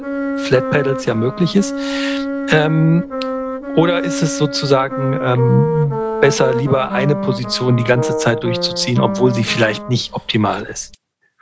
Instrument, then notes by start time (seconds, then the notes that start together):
bassoon
0.00 C#4
0.52 C4
1.04 G#3
1.54 C#4
3.09 C4
3.60 C#4
4.88 C4
5.35 A#3
5.89 A3
6.36 A#3
6.64 G#3
6.88 G3
7.42 G#3
7.93 D#3
8.42 F3
8.94 G3
9.44 G#3